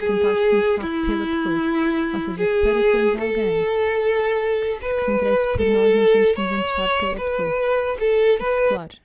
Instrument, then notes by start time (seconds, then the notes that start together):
violin
0.00 G#4
0.81 E4
2.37 G#4
3.19 A4
4.81 B4
5.57 A4
6.35 C#5
7.17 B4
8.00 A4
8.39 B4